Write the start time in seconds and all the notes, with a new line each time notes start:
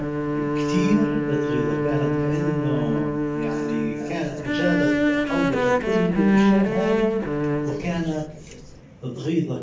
0.00 D3
4.45 D4
5.27 C#4
5.53 B3
5.82 A3
6.15 G3
6.64 A3
7.25 D3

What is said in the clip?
كثير تغيظها كانت كأنه يعني كان جابت حوشت كل الأشياء هاي وكانت تغيظها